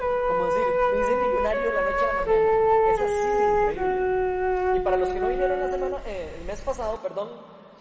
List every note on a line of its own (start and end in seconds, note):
0.00 1.48 B4
1.51 2.25 C#5
2.26 2.97 A4
2.97 3.71 G#4
3.74 5.97 F#4